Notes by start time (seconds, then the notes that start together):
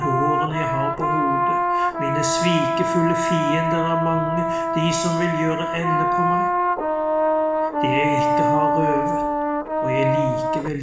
0.00 F4
0.49 E4
1.00 F4
1.93 E4
5.80 F4
6.79 D#4
7.72 D4
9.66 D#4